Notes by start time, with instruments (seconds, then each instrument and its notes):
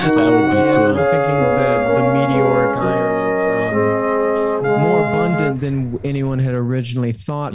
0.00 tuba D#4, trombone F#4, horn A#4, trumpet F#5
0.49 horn C5
0.91 tuba C#4, trombone G#4, horn C#5, trumpet F5
1.39 tuba B3
1.85 tuba A#3, trombone C#4
2.30 tuba G#3, horn B4
2.79 tuba F#3, horn A#4, trumpet D#5
3.70 tuba G#3, trombone C4, horn G#4
4.61 tuba C#3, trombone G#3, trumpet F5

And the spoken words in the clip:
That would well, be yeah, cool no, i'm thinking that the meteoric iron is um more abundant than anyone had originally thought.